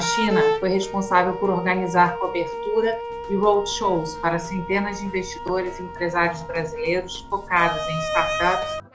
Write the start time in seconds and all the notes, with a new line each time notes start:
0.00 A#4
0.29 A4
0.60 A#4
7.56 D#5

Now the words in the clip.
China, foi responsável por organizar cobertura e roadshows para centenas de investidores e empresários brasileiros focados em startups,